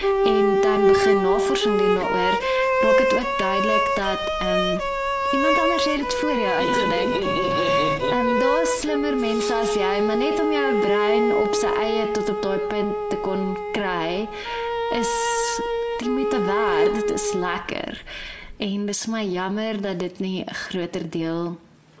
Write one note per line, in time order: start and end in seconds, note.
0.00 1.60 G4
1.60 2.00 G#4
2.03 2.40 A#4
2.40 3.20 C5
3.21 4.01 C#5
4.03 4.79 D#5
4.79 5.99 C#5
6.01 7.21 B4
7.22 7.99 C#5
7.99 8.79 B4
8.84 14.43 G#4
14.43 16.01 A#4
16.01 17.61 G#4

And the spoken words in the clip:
en dan begin navorsing doen daaroor, raak dit ook duidelik dat ehm um, iemand anders het dit voor jou uitgedink. En daar's slimmer mense as jy, maar net om jou brein op sy eie tot op daai punt te kon kry is die moeite werd. Dit is lekker. En dis my jammer dat dit nie 'n groter deel